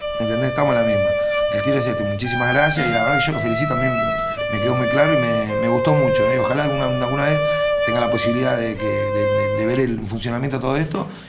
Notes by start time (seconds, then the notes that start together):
0.00 D5
2.23 G5
2.76 F5
3.31 E5
4.36 D5
5.47 C5
6.56 D5
8.77 C5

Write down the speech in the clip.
¿entendés? Estamos en la misma. El tiro es este, muchísimas gracias y la verdad que yo lo felicito, a mí me quedó muy claro y me, me gustó mucho. ¿eh? Ojalá alguna, alguna vez tenga la posibilidad de, que, de, de- de ver el funcionamiento de todo esto